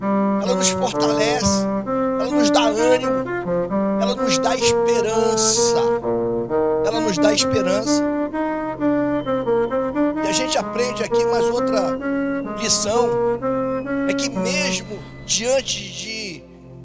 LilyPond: \new Staff \with { instrumentName = "bassoon" } { \time 4/4 \tempo 4 = 130 g4 fis4 d4 g4 | c'4 d'4 dis'8 c'8 f'8 f8 | g4 c'4 ais4 a4 | ais4 ais,4 dis4 dis'8 d'8 |
c'4 d'4 dis'4 d'4 | c'8 ais8 c'8 d'8 dis'4 gis4 | ais4 c'4 cis'4 gis4 | ais4 c'4 cis'4 fis4 | }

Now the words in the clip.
ela nos fortalece, ela nos dá ânimo, ela nos dá esperança, ela nos dá esperança. E a gente aprende aqui mais outra lição: é que mesmo diante de